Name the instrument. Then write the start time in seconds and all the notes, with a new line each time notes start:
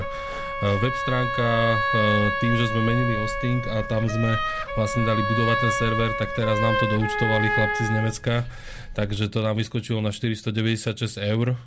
oboe
0.00 C#5
4.07 D#5
4.67 C#5
6.41 C5
7.00 G#4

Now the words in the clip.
E, Web stránka, e, tým, že sme menili hosting a tam sme vlastne dali budovať ten server, tak teraz nám to doučtovali chlapci z Nemecka, takže to nám vyskočilo na 496 eur.